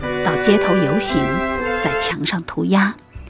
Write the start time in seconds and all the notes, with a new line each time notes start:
0.00 B3 F#4 B4 D5
0.52 G3 G4
1.07 C4 C5 E5
1.55 B3 A4
1.64 F5
1.87 A3